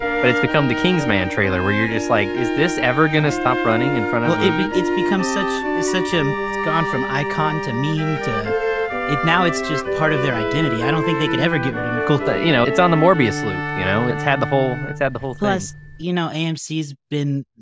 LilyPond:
<<
  \new Staff \with { instrumentName = "trumpet" } { \time 4/4 \tempo 4 = 128 f''4 g''2 gis''4~ | gis''4 g''2 f''4~ | f''4 g''4 ais''4 a''4~ | a''8 ais''2.~ ais''8~ |
ais''4 g''4 f''2 | e''4 d''4 e''4 c''4 | b'4 d''4 e''2 | fis''1 | }
  \new Staff \with { instrumentName = "oboe" } { \time 4/4 ais'2. c''4 | ais'2. c''4 | ais'2. dis''4 | d''1~ |
d''4 e''8 d''8 c''4 d''4~ | d''8 c''8 b'2~ b'8 a'8~ | a'8 g'8 fis'4 b'4 a'4~ | a'1 | }
  \new Staff \with { instrumentName = "viola" } { \time 4/4 d'4 dis'2. | f'2 dis'4 f'4~ | f'4 dis'4 f'4 g'4 | fis'4 g'2.~ |
g'4 ais'4 a'4 g'4~ | g'4. fis'8 e'2~ | e'4 d'2 cis'4 | d'1 | }
  \new Staff \with { instrumentName = "tuba" } { \time 4/4 ais4 dis'4 d'4 c'4 | d'4 dis'2. | d'4 dis'4 d'4 c'4 | d'4 g2.~ |
g2 a4 b4 | c'4 g4 gis4 a4 | e4 b8 a8 g4 a4 | d1 | }
>>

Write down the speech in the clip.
But it's become the Kingsman trailer where you're just like, is this ever gonna stop running in front of well, movies? be- it's become such it's such a it's gone from icon to meme to it now it's just part of their identity. I don't think they could ever get rid of Nicole. But, you know, it's on the Morbius loop. You know, it's had the whole, it's had the whole thing. Plus, you know, AMC's been